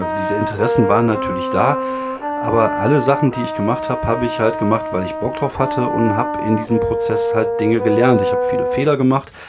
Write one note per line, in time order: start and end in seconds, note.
0.00 0.55 D#4
0.56 1.11 A#3
1.12 2.19 C4
2.19 3.30 D4
3.31 5.53 D#4
5.58 6.67 D4
6.67 7.76 A#3
7.76 8.87 B3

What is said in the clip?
Also diese Interessen waren natürlich da, aber alle Sachen, die ich gemacht habe, habe ich halt gemacht, weil ich Bock drauf hatte und habe in diesem Prozess halt Dinge gelernt. Ich habe viele Fehler gemacht,